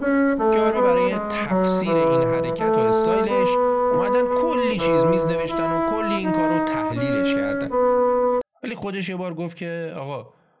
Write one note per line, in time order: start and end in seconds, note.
0.00 0.37 C#4
0.38 0.74 A3
0.74 1.09 B3
1.09 1.46 G#3
1.49 1.84 F#3
1.84 2.57 E3
2.58 3.27 A3
3.27 4.74 B3
4.77 5.47 E3
5.47 6.21 E4
6.22 6.94 D#4
6.94 7.68 C#4
7.70 8.41 B3